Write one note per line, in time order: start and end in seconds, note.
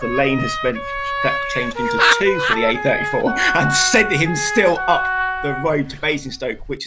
0.00 0.23 C#5
0.23 0.73 D#5
0.73 1.73 C#5
1.75 2.24 A#4
2.24 2.49 B4
2.51 2.73 A4
2.73 3.23 G#4
3.25 4.24 F#4
4.24 4.74 G#4
4.74 5.74 F#4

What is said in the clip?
the lane has been changed into two for the A34 and sent him still up the road to Basingstoke, which